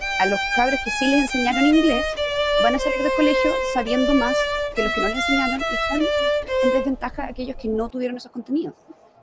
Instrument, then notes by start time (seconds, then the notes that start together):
violin
0.00 G5
0.85 G#5
1.29 G5
1.52 F5
1.72 D#5
2.16 D5
2.78 C5
3.86 D5
4.76 E5
5.14 F5
5.59 E5
5.99 D5
6.47 C5